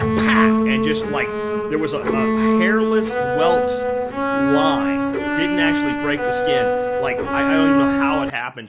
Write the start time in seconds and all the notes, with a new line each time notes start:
0.00 A3
1.03 G#3
2.08 A3
3.08 B3
4.11 C#4
5.17 D4
6.16 B3
7.25 C#4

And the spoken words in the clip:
pap and just like there was a, a hairless welt line. Didn't actually break the skin. Like I, I don't even know how it happened.